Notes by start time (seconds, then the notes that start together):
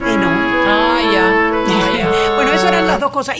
0.00 C#4 E4 G#4 C#5
0.50 B3
0.98 A3 A4
1.51 B4
1.95 A4 C#5 F#5
2.02 G#3
2.50 F#3